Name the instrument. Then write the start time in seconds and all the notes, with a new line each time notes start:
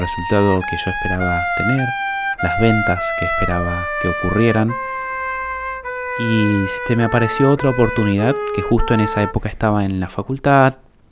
trumpet
0.00 A#5
0.60 G#5
1.19 F5
1.77 G5
2.38 F5
2.95 E5
3.50 D5
4.68 C5
5.83 B4
6.98 A4
7.58 B4
8.18 G#4
8.77 A4